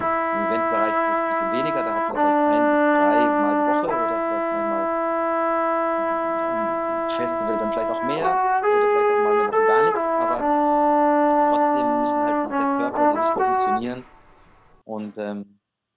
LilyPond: \new Staff \with { instrumentName = "trombone" } { \time 4/4 \tempo 4 = 139 e'1~ | e'4 d'2.~ | d'4 e'2.~ | e'1~ |
e'2. fis'4 | gis'2 a'4 e'4 | d'1~ | d'4 cis'4 d'8 e'8 fis'4 | }